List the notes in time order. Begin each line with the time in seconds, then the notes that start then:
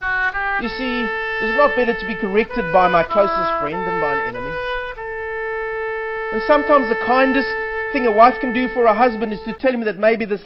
0.01 F#4
0.33 G4
0.62 A4
2.49 B4
3.08 E4
3.71 A4
4.33 B4
4.96 A4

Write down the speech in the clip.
You see, is it not better to be corrected by my closest friend than by an enemy? And sometimes the kindest thing a wife can do for a husband is to tell him that maybe this